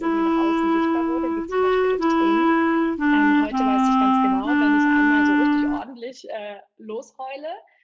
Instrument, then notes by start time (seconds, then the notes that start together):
clarinet
0.00 E4
1.49 F#4
1.98 E4
2.97 D4
3.50 C4
4.43 D4